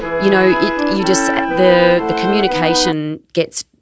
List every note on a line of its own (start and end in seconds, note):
0.00 0.50 E3
0.00 2.44 E4
0.00 0.97 G#4
0.00 0.98 B4
0.50 0.74 E4
0.76 0.99 D4
0.97 1.47 C#4
0.97 1.46 A4
0.97 1.98 G5
1.47 1.95 B3
1.47 1.96 B4
1.96 2.45 A3
1.96 2.45 C5
1.96 2.92 F#5
2.46 2.92 B3
2.46 2.92 D#4
2.46 2.92 B4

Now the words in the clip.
you know, it, you just the the communication gets